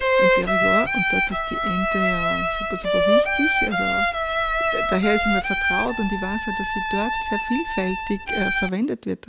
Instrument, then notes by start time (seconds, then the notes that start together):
violin
0.00 C5
0.46 E5
0.86 G5
1.31 E5
2.84 D5
3.25 G5
3.71 F5
4.13 E5
5.02 F5
5.43 G5
5.88 A5
8.25 G5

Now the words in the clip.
in Périgord, und dort ist die Ente ja super, super wichtig. Also da- daher ist sie mir vertraut und ich weiß auch, dass sie dort sehr vielfältig äh, verwendet wird.